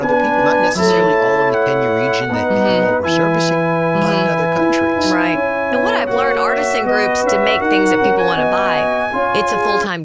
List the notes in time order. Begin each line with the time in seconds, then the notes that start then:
0.00 B3 D4 B4 G#5
0.74 A3 E4 C#5 A5
1.53 F#5
2.28 B3 D#4 B4
3.02 E3 E4 G#5
4.57 E4
4.96 D#4
5.32 C#4 C#5
5.70 B3
6.06 A#3 F#4 F#5
6.47 E5
6.84 B3 B4 D#5
7.23 C#4 E5
7.58 D#4 A#4 F#5
8.00 C#4
8.17 G#5
8.34 B3 D#5
9.12 C#4 F4 C#5
9.50 G#4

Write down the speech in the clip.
other people not necessarily mm-hmm. all in the Kenya region that, that you all were servicing but in other countries right and what I've learned artisan groups to make things that people want to buy it's a full time